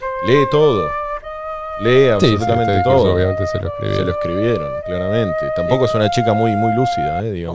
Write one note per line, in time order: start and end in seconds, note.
0.00 0.59 C5
0.59 1.19 D5
1.22 2.40 D#5
2.40 3.00 F5
3.02 3.62 D#5
3.63 4.82 D5
4.82 6.02 D#5
6.02 7.20 F5